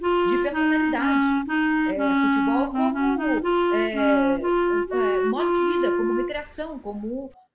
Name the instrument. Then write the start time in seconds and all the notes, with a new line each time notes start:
clarinet
0.00 F4
0.51 D#4
0.96 C#4
1.45 D#4
1.95 C#4
2.71 C4
2.92 C#4
3.16 D#4
3.41 F4
3.92 C#4
4.39 F4
4.87 F#4
5.35 F4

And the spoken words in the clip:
de personalidade. É, futebol como é, é, modo de vida, como recreação, como